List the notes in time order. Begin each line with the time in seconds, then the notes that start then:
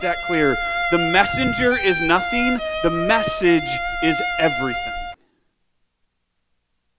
0.00 F5
1.69 G5
2.16 F5
2.57 D#5
3.43 F5